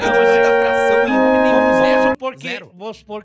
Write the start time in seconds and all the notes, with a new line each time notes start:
0.00 A#3 A#4 C#5 G5
1.07 C4 D#4 C5 G#5